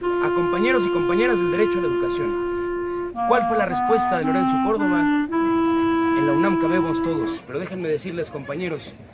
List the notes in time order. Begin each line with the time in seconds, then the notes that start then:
0.00 F4
3.14 A#3
3.68 B3
4.20 C4
4.75 D4
5.28 E4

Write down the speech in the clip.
a compañeros y compañeras del derecho a la educación. ¿Cuál fue la respuesta de Lorenzo Córdoba? En la UNAM cabemos todos, pero déjenme decirles compañeros